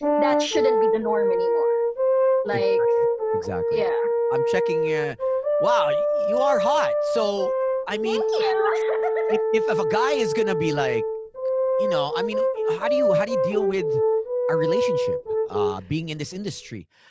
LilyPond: \new Staff \with { instrumentName = "horn" } { \time 4/4 \tempo 4 = 122 d'4 a'4 ais'2 | c''4 ais'4. a'8 ais'4~ | ais'2~ ais'8 c''8 d''4~ | d''2. c''4 |
a'1~ | a'2. c''4~ | c''8 ais'8 c''8 a'8 d''4 c''8 g'8 | a'4 b'2 a'8 gis'8 | }